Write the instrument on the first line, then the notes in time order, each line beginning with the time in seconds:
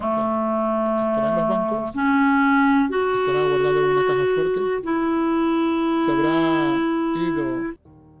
clarinet
0.00 A3
1.94 C#4
2.89 F#4
4.83 E4